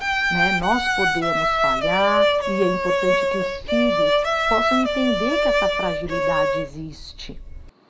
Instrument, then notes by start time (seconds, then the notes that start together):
violin
0.00 G5
0.62 F#5
1.21 E5
1.81 D5
2.40 C#5
3.67 D5
4.24 E5
4.85 D5
6.09 C#5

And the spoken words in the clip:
Né? Nós podemos falhar e é importante que os filhos possam entender que essa fragilidade existe